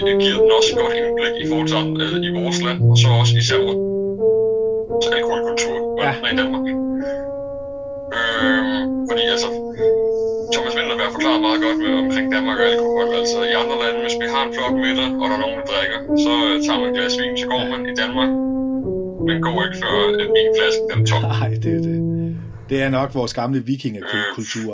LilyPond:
\new Staff \with { instrumentName = "tuba" } { \time 4/4 \tempo 4 = 86 g8 a8 ais4 dis4 f4 | ais,4 g4 a4 ais4~ | ais4 c'4 cis'2 | c'4 ais4 a4 ais4 |
dis'4 c'4 ais2~ | ais4 c'4 cis'4 d'4 | b2 c'4 fis8 e8 | fis8 gis8 a4 a,4 e4 | }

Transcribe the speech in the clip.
giver den også et godt indblik i forhold til øh, i vores land, og så også især vores alkoholkultur, hvor ja. den er i Danmark. Øh, fordi altså, Thomas Winterberg forklarer meget godt med, omkring Danmark og alkohol. Altså i andre lande, hvis vi har en flot middag, og der er nogen, der drikker, så tager man et glas vin, så går ja. man i Danmark. Men går ikke før, at vinflasken den er tom. Nej, det er det. Det er nok vores gamle vikingekultur.